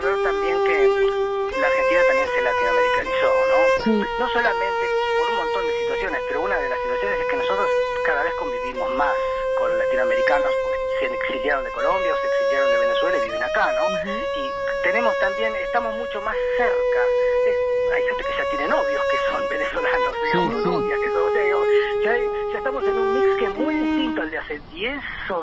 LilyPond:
\new Staff \with { instrumentName = "violin" } { \time 4/4 \tempo 4 = 79 g'2 c''4 b'4 | c''4 ais'2. | b'2.~ b'8 c''8~ | c''2.~ c''8 cis''8~ |
cis''4. dis''4 cis''4.~ | cis''4. b'2~ b'8 | cis''2 b'8 ais'8 gis'4~ | gis'2 g'4 dis'4 | }